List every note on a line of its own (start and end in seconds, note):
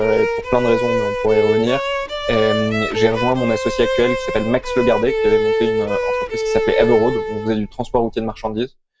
0.00 0.42 A#4
0.43 1.27 B4
1.27 1.66 A4
1.66 2.08 C#5
2.09 2.71 D5
2.71 2.92 E5
2.93 3.13 A4
3.13 3.34 B4
3.35 4.61 C5
4.63 5.05 B4
5.05 5.86 A4
5.86 6.28 B4
6.29 7.55 A4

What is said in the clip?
pour plein de raisons, mais on pourrait y revenir, euh, j'ai rejoint mon associé actuel qui s'appelle Max Le Gardet, qui avait monté une euh, entreprise qui s'appelait Everroad. Où on faisait du transport routier de marchandises.